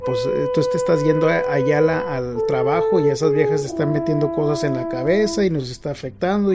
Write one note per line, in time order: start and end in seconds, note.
0.00 2.27 B4
2.34 3.21 A4
3.21 3.66 G#4
3.68 5.50 E4